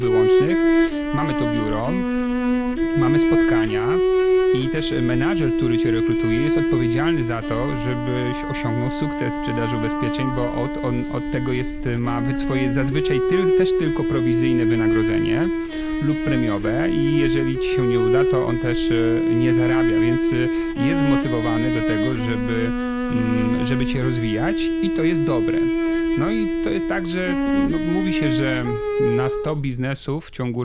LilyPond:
\new Staff \with { instrumentName = "viola" } { \time 4/4 \tempo 4 = 65 fis'8 e'8 d'4 b4 e'4 | fis'4 e'2. | d'1~ | d'4 cis'4 fis'4 e'4~ |
e'4 dis'4 e'4 fis'4 | e'2~ e'8 cis'8 dis'4 | b2 e'2~ | e'4. cis'8 dis'4 gis'4 | }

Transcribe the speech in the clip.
wyłącznych mamy to biuro, mamy spotkania i też menadżer, który cię rekrutuje, jest odpowiedzialny za to, żebyś osiągnął sukces sprzedaży ubezpieczeń, bo od, on od tego jest, ma swoje zazwyczaj tyl, też tylko prowizyjne wynagrodzenie lub premiowe i jeżeli ci się nie uda, to on też e, nie zarabia, więc e, jest zmotywowany do tego, żeby, mm, żeby cię rozwijać i to jest dobre. No i to jest tak, że no, mówi się, że na 100 biznesów w ciągu